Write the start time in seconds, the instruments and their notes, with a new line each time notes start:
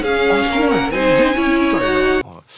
0.00 cello C#4, viola C#4, violin G#4 F5
0.46 cello A#3, violin A#4
0.70 violin F#5
0.90 cello C4, viola D#4, violin C5 G#5
1.35 cello C#4, viola E4, violin C#5
1.78 cello D#4, viola F#4, violin F#5